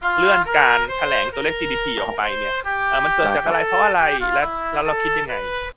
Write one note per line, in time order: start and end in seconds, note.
0.01 0.45 F4
0.45 0.88 A#4
0.88 1.32 C5
1.32 2.20 A#4
2.22 2.64 C5
2.64 3.51 G4
3.51 3.95 A4
3.98 4.20 G4
4.20 4.40 F4
4.40 4.84 E4
4.84 5.28 A4
5.28 5.72 B4